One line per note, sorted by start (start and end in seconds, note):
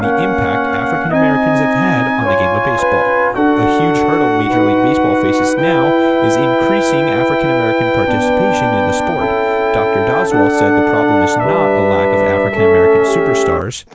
0.00 1.11 A#3
0.00 1.10 C#4
0.00 1.10 F5
0.00 1.13 F#5
1.10 2.22 C4
1.10 2.21 D#4
1.10 2.21 D#5
1.10 3.35 G#5
2.22 3.33 C#4
2.22 3.34 F4
2.22 2.78 C#5
2.78 3.34 B4
3.34 4.45 D4
3.34 5.57 F#4
3.34 4.46 A4
3.34 5.57 F#5
4.46 5.56 D#4
4.46 9.18 B4
5.56 8.06 E4
5.56 8.05 E4
5.56 10.29 G5
8.05 9.18 B3
8.05 9.16 D4
9.18 10.30 C#4
9.18 10.29 E4
9.18 11.40 A4
10.29 12.51 D4
10.29 11.41 D4
10.29 11.39 F#5
11.39 12.54 G3
11.39 12.52 B4
11.39 13.61 E5
12.52 13.62 A3
12.52 13.62 C#4
12.52 13.06 A4
13.06 13.62 G4